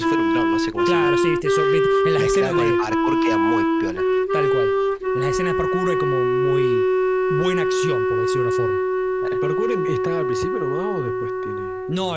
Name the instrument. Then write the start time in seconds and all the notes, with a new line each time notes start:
clarinet
0.00 E4
0.74 F4
1.42 G4
2.49 F4
2.87 E4
3.93 F#4
4.26 G4
5.00 F#4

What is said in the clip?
si fuera un dron, no sé cómo claro, sí, viste, eso, viste, en las Mezclado escenas con de, el parkour queda muy piola. Tal cual. En las escenas de parkour hay como muy buena acción, por decir de una forma. ¿El parkour em- está al principio nomás o después tiene.? No,